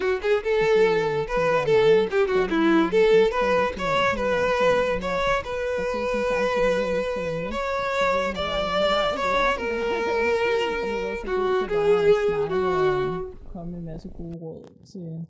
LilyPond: \new Staff \with { instrumentName = "violin" } { \time 4/4 \tempo 4 = 144 fis'8 gis'8 a'2 b'4 | a'4 g'8 fis'8 e'4 a'4 | b'4 cis''4 b'2 | cis''4 b'2.~ |
b'2 cis''2 | d''2 cis''4 ais'4~ | ais'2. fis'4 | gis'2 fis'2 | }